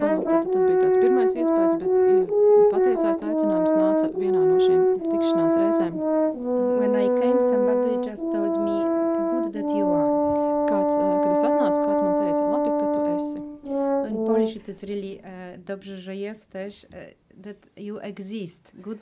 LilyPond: \new Staff \with { instrumentName = "horn" } { \time 4/4 \tempo 4 = 132 dis'8 e'8 fis'2 e'4 | fis'4 gis'4 fis'8 e'8 dis'4~ | dis'4 fis'2 e'4~ | e'4 dis'4 b2~ |
b2 e'2~ | e'4 d'2.~ | d'1~ | d'2 cis'4 a4 | }